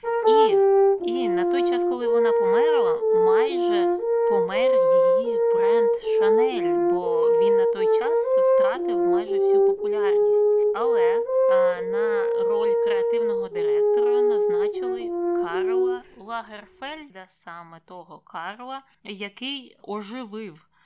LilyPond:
\new Staff \with { instrumentName = "horn" } { \time 4/4 \tempo 4 = 120 ais'8 a'8 g'4 f'2 | ais'2 a'4 f'4 | ais'4 c''4. ais'4. | a'4 f'4 ais'4. a'8 |
ais'8 c''4 f'4 g'4 gis'8~ | gis'4. ais'4 c''4 ais'8~ | ais'2. gis'4~ | gis'4. fis'8 f'4 fis'4 | }